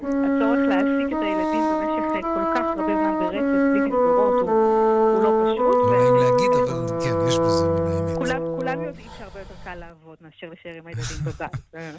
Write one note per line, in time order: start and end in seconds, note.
0.00 1.10 C#4
1.10 2.21 D#4
2.21 2.76 E4
2.76 3.32 D#4
3.34 3.89 C#4
3.89 4.44 B3
4.45 5.56 A3
5.56 6.67 B3
6.68 8.90 E3